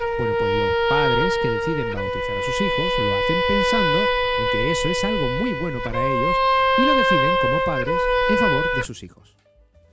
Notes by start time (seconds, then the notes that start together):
0.00 A#4
1.95 B4
5.92 C5
7.86 B4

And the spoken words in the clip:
Bueno, pues los padres que deciden bautizar a sus hijos lo hacen pensando en que eso es algo muy bueno para ellos y lo deciden como padres en favor de sus hijos.